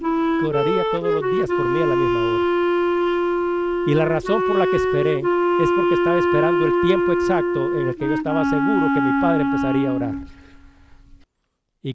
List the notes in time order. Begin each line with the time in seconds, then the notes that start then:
0.00 E4
0.49 A4
1.00 G#4
1.20 F#4
1.46 F4
4.22 F#4
5.20 F4
7.96 D#4
8.24 C#4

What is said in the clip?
que oraría todos los días por mí a la misma hora. Y la razón por la que esperé es porque estaba esperando el tiempo exacto en el que yo estaba seguro que mi padre empezaría a orar. Y